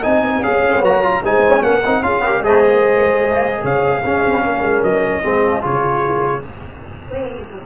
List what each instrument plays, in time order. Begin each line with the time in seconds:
0.00 tuba C4, trombone D#4, horn D#5, trumpet G#5
0.42 tuba C#4, trombone G#4, horn C#5, trumpet F5
0.82 tuba F#3, trombone F#4, trumpet A#5
1.02 trombone F4
1.24 tuba G#3, trombone D#4, horn C5, trumpet G#5
1.61 tuba A#3, trombone C#4, horn A#4, trumpet F#5
1.85 tuba C4, trombone D#4
2.01 tuba C#4, trombone F4, horn G#4, trumpet F5
2.23 trombone G4, horn A#4
2.41 tuba G#3, trombone G#4, horn C5, trumpet D#5
3.62 tuba C#3, horn C#5, trumpet F5
4.03 tuba C#4, trombone C#4, horn G#4
4.24 tuba C4
4.43 tuba A#3, horn A#4
4.61 tuba G#3
4.83 tuba F#3, trumpet D#5
5.22 tuba G#3, trombone C4, horn G#4
5.61 tuba C#3, trombone F4, trumpet C#5